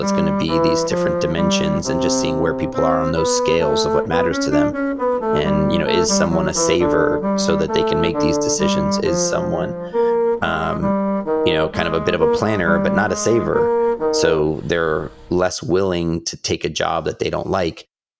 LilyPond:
\new Staff \with { instrumentName = "bassoon" } { \time 4/4 \tempo 4 = 133 g4 e4 f4 g4 | c2 c'4 b4 | a4 b8 cis'8 d'8 cis'8 b8 a8 | g4 a8 g8 fis8 e8 d4 |
g4 a4 d4 g4 | f2 ais4 gis4 | g4 dis4 gis4 ais8 gis8 | g4 gis4 ais4 dis4 | }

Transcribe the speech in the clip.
It's going to be these different dimensions and just seeing where people are on those scales of what matters to them. And you know, is someone a saver so that they can make these decisions? Is someone um, you know, kind of a bit of a planner, but not a saver. So they're less willing to take a job that they don't like.